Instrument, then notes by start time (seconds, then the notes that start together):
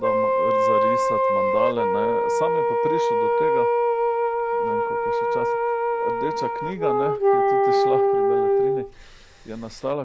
saxophone
0.00 C5
1.74 A#4
6.75 G#4
7.17 G4